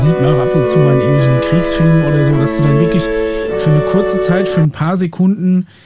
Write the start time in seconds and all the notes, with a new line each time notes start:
0.00 B3 F#4 B4 D5
0.61 A3
1.17 G#3 E4
2.34 A3 A4 C#5
3.49 F#3 F#4 D5